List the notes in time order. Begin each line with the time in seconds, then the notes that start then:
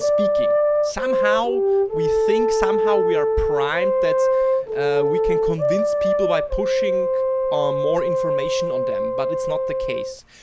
0.00 D5
0.97 C5
1.44 G4
1.88 A4
3.71 C5
4.66 A4
5.58 D5
6.50 C5